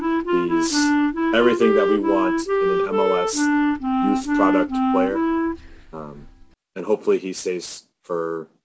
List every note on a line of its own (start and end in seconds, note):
0.00 0.22 E4
0.24 0.47 F4
0.47 0.69 E4
0.69 1.13 D4
1.13 1.35 E4
1.36 1.58 F4
1.58 1.99 G4
1.99 2.43 E4
2.45 2.89 G4
2.89 3.33 A4
3.33 3.77 D4
3.79 4.23 C4
4.23 4.67 D4
4.67 5.10 C4
5.10 5.54 E4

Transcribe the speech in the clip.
He's everything that we want in an MLS youth product player, um, and hopefully he stays for